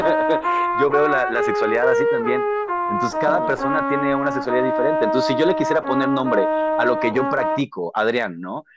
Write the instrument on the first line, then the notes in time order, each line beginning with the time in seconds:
trombone
0.00 D#4
0.43 F4
0.91 F#4
1.35 G#4
1.80 A#4
2.24 G#4
2.67 F4
3.12 D#4
3.58 C#4
4.47 D#4
5.82 C#4
6.24 D#4
7.15 C#4
7.38 D#4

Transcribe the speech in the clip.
yo veo la, la, sexualidad así también. Entonces, cada persona tiene una sexualidad diferente. Entonces, si yo le quisiera poner nombre a lo que yo practico, Adrián, ¿no?